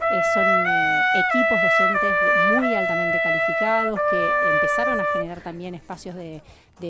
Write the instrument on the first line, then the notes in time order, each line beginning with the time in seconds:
trumpet
0.00 E5
0.65 F#5
1.30 E5
1.94 D5
2.61 E5
3.96 D5